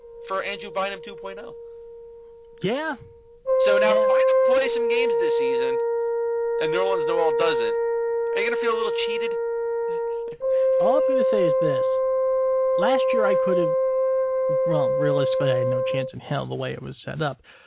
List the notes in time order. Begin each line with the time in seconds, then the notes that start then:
0.00 A#4
3.46 C5
4.62 A#4
10.40 C5